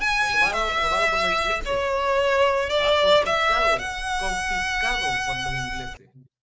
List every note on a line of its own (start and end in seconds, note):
0.00 0.52 G#5
0.52 1.60 E5
1.65 2.69 C#5
2.69 3.23 D5
3.25 3.78 E5
3.78 5.94 F#5